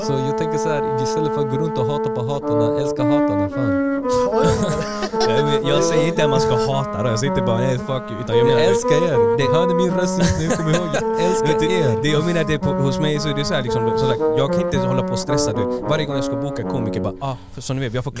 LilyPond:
\new Staff \with { instrumentName = "bassoon" } { \time 4/4 \tempo 4 = 112 a1~ | a8 d4 d'4 cis'4 b8 | a8 gis4 a4 e4 a8~ | a8 gis4 fis4 gis4 ais8~ |
ais8 b8 ais8 b4 fis4 gis8~ | gis8 a2 gis4 fis8~ | fis8 gis4 a4 dis8 f8 fis8~ | fis8 d8 b,8 gis,8 cis4 fis,4 | }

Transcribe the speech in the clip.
Så jag tänker så här, istället för att gå runt och hata på hatarna, älska hatarna fan. Ja, ja. Jag säger inte att man ska hata det, jag säger inte bara nej fuck you, utan jag Jag, menar det- älskar er! det- Hör ni min röst just nu? Kom ihåg, jag älskar det, er! det, jag menar det på, hos mig så är det så här liksom, som sagt, jag kan inte hålla på och stressa du vet. Varje gång jag ska boka komiker bara ah, för, som ni vet, jag får är